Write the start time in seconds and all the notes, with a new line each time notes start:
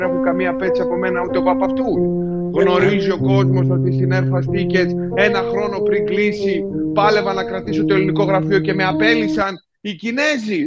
0.01 C4
0.64 B3
1.28 C4
1.94 F3
2.54 G3
3.19 C3
4.47 F3
5.11 A#3
5.75 G#3
6.39 G3
6.70 D#3
7.00 A#3
7.66 D#3
8.89 D#4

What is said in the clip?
έχουν καμία απέτηση από μένα ούτε εγώ από αυτούς. Γνωρίζει ο κόσμος ότι στην Airfast Tickets ένα χρόνο πριν κλείσει πάλευα να κρατήσω το ελληνικό γραφείο και με απέλησαν οι Κινέζοι.